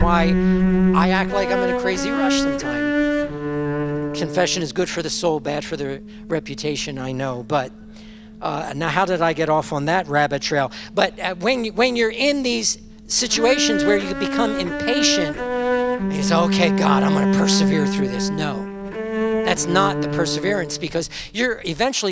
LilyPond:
\new Staff \with { instrumentName = "cello" } { \time 4/4 \tempo 4 = 92 fis2 b4 cis'4 | d'4 d2 a4~ | a1~ | a1~ |
a1~ | a8 d'4 cis'4 d'4 b8~ | b8 g2.~ g8~ | g4 a4 d2 | }